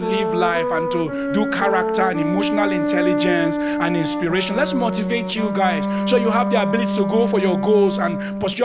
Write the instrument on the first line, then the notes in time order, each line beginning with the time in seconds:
bassoon
0.00 A3
0.51 B3
1.05 C#4
1.59 A3
2.11 D4
4.27 F#3
5.34 G3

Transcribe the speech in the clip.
live life and to do character and emotional intelligence and inspiration. Let's motivate you guys so you have the ability to go for your goals and pursue